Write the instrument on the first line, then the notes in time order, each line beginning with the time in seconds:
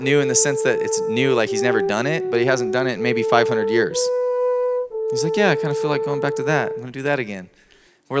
horn
0.00 A4
1.45 G4
1.95 F#4
2.96 A4
3.90 B4
4.90 A4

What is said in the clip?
new in the sense that it's new, like he's never done it, but he hasn't done it in maybe 500 years. He's like, Yeah, I kind of feel like going back to that. I'm going to do that again. We're